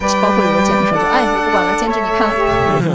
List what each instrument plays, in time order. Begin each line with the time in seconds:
0.00 cello G3, saxophone B4, flute D5, violin G5
0.92 cello D4, saxophone A4, violin F#5
1.87 cello A3, flute C#5, violin E5
2.35 saxophone G4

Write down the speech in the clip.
包括有时候剪的时候就，哎，我不管了，监制你看了，